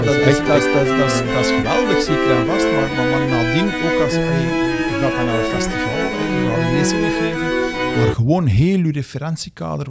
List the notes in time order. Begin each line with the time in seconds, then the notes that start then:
0.00 D4 A4 F#5
0.43 B3 G4 G5
0.84 C4 E5
1.05 B3
1.23 A3 C4 C5 F#5
1.64 B3 D4 B4 G5
1.84 A4 F#5
2.06 C4 E4 G4 E5
2.47 A3 C5 F#5
2.87 B3 D#4 B4
3.27 E4 G5
3.65 B3 D#4 F#5
4.07 E3 E4 G#5
4.49 E4
4.68 D#4
4.88 C#4 C#5
5.11 B3
5.28 A3 F#5
5.52 F#3
5.68 B3 D#4 B4
5.90 A3 C#4
6.11 G#3 D#4
6.29 F#3
6.53 E3 E4 G#5
6.72 F#3
6.92 G#3
7.13 A3
7.32 B3 F#5
7.50 F#4
7.72 B2 D#4 B4
7.94 A4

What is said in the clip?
Dat, is, echt- dat, is, echt- dat, is, dat, is, ja. dat is geweldig, zeker en vast. Maar, maar, maar nadien, ook als je, allee, je gaat dan naar een festival, hè, je gaat lezingen geven, maar gewoon heel je referentiekader.